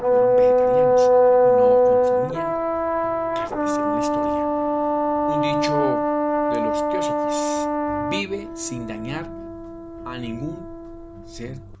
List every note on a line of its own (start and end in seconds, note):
0.00 2.33 B3
2.33 3.51 E4
3.52 8.22 D4
8.22 11.75 E4